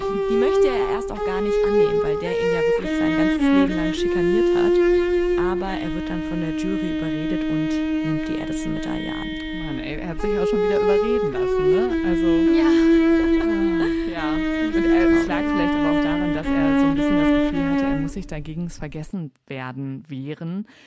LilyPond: \new Staff \with { instrumentName = "viola" } { \time 4/4 \tempo 4 = 106 g'2 gis'2 | ais'4 dis'4 cis'8 dis'8 f'4~ | f'2 dis'2~ | dis'1~ |
dis'2 gis'2 | fis'4 e'2.~ | e'4 dis'4 e'4 d'4~ | d'4 cis'4 d'4 cis'4 | }